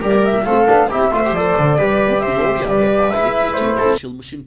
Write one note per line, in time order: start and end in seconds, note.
0.00 0.45 G3
0.00 0.44 G4
0.00 0.44 A#4
0.00 0.24 D5
0.24 0.45 E5
0.45 0.67 A3
0.45 0.66 C4
0.45 0.90 A4
0.45 0.89 F5
0.66 0.89 B3
0.66 0.88 D4
0.89 1.11 C4
0.89 1.11 E4
0.89 1.12 G4
0.89 1.34 E5
1.11 1.31 A3
1.11 1.22 F4
1.11 1.78 C5
1.25 1.53 F3
1.25 1.36 G4
1.34 1.77 A4
1.34 2.20 D5
1.57 1.78 D3
1.77 2.22 G3
1.77 3.10 G4
1.77 2.22 B4
2.20 2.66 C4
2.20 2.66 C5
2.20 2.64 E5
2.67 3.10 G3
2.67 3.78 B4
2.67 3.10 D5
3.10 3.55 G#3
3.10 3.98 E4
3.10 3.53 E5
3.53 3.78 A3
3.53 3.97 C5
3.78 3.98 C4
3.78 3.98 A4